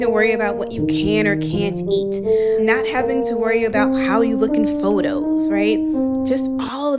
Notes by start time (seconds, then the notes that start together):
0.00 A#3
0.77 D#3
1.52 F3
1.86 G3
2.23 A3
2.98 A#3
3.73 C4
4.47 D4
5.21 D#4
5.93 C4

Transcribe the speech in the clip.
to worry about what you can or can't eat, not having to worry about how you look in photos, right? Just all